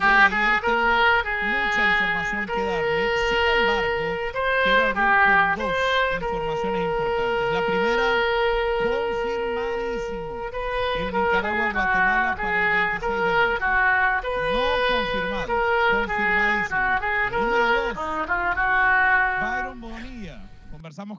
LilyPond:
\new Staff \with { instrumentName = "oboe" } { \time 4/4 \tempo 4 = 97 g'8 gis'8 ais'4 gis'2 | ais'2. c''4 | g'4 c''4 ais'2~ | ais'1~ |
ais'4 b'4 ais'8 gis'8 fis'4 | gis'4 ais'4 fis'4 b'4~ | b'4 ais'4 gis'4 fis'8 gis'8 | ais'4 dis'8 f'8 fis'2 | }